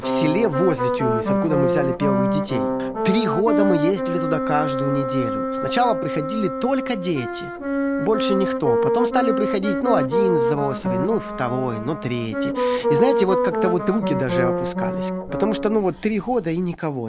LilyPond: \new Staff \with { instrumentName = "bassoon" } { \time 4/4 \tempo 4 = 122 c4 c'8 b8 a8 g8 f4 | g4 c4 a4 d'4 | c'1~ | c'2~ c'8 f'4 cis'8~ |
cis'8 c'4 ais4 c'4 cis'8 | c'8 ais4 gis8 fis8 gis4.~ | gis4 cis'8 b8 ais4 b8 a8 | gis8 fis8 f4 fis4 cis4 | }